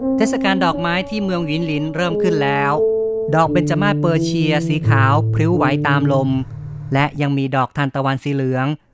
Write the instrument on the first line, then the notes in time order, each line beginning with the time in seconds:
tuba
0.00 C4
0.70 C#4
2.08 G#3
2.74 A3
3.45 D3
4.13 E3
4.83 A2
5.51 D3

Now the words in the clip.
เทศกาลดอกไม้ที่เมืองหวินหลินเริ่มขึ้นแล้วดอกเบญจมาศเปอร์เชียสีขาวพลิ้วไหวตามลมและยังมีดอกทานตะวันสีเหลือง